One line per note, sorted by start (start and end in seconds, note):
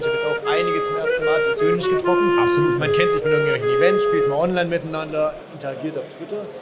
0.00 0.40 A#4
0.42 1.02 G#4
1.03 1.09 A#4
1.09 1.19 B4
1.20 1.56 A#4
1.56 1.76 G#4
1.80 2.00 F#4
2.01 2.81 F4
2.81 3.21 G#4
3.21 3.59 A#4
3.59 4.39 G#4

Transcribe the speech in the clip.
Ich habe jetzt auch einige zum ersten Mal persönlich getroffen. Absolut, Man ja. kennt sich von irgendwelchen Events, spielt mal online miteinander, interagiert auf Twitter.